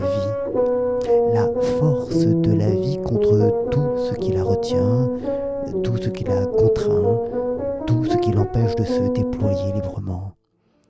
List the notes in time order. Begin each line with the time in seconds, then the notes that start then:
0.00 C#4
0.55 B3
1.06 A#3
1.54 B3
2.11 E3
2.65 F#3
3.13 G#3
3.39 A#3
3.66 B3
4.19 F#3
4.45 A#3
4.68 B3
5.23 C#4
5.71 F#3
6.26 B3
6.51 A3
6.78 G#3
7.03 A#3
7.31 B3
7.58 C#4
7.80 D#4
8.08 F4
8.37 F#4
8.61 A#3
8.87 B3
9.41 C#4